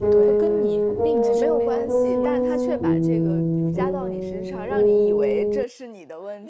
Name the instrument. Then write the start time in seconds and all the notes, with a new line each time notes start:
tuba
0.00 G#3
0.98 A#3
1.87 B3
2.80 E3
3.75 F#3
4.70 G#3